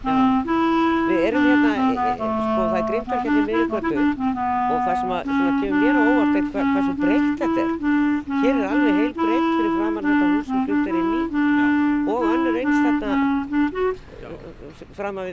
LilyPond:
\new Staff \with { instrumentName = "clarinet" } { \time 4/4 \tempo 4 = 138 c'4 e'2 d'4 | c'8 b8 a2 b8 d'8 | e'8 a16 e'16 d'8 c'8 b2 | cis'4 d'2 cis'4 |
d'4 e'4 d'4 cis'4 | d'4 e'2 d'4 | c'8 d'8 e'4 d'2 | e'4 d'4 cis'4 d'8 fis'8 | }